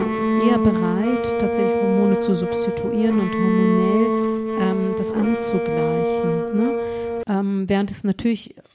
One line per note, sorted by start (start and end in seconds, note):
0.00 1.03 A3
1.03 3.10 A#3
3.10 5.17 A3
5.22 7.23 A#3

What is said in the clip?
eher bereit, tatsächlich Hormone zu substituieren und hormonell ähm, das anzugleichen. Ne? Ähm, während es natürlich